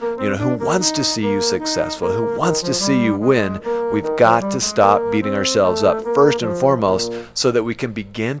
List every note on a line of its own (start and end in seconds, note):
0.00 0.17 A#3
0.17 0.37 C4
0.38 0.58 D4
0.58 0.78 A#3
0.78 1.18 D#4
1.21 1.58 A#3
1.58 1.99 D#4
2.00 2.40 A#3
2.41 2.61 D#3
2.61 2.79 F3
2.79 3.19 G3
3.20 3.60 G#3
3.63 4.01 A#3
4.01 4.22 D#3
4.23 4.39 F3
4.39 4.60 G3
4.60 4.80 G#3
4.80 5.20 A#3
5.21 5.61 C4
5.62 6.02 A3
6.03 6.40 A#3
6.40 6.81 F3
6.85 7.25 A#2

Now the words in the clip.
you know, who wants to see you successful, who wants to see you win. We've got to stop beating ourselves up first and foremost so that we can begin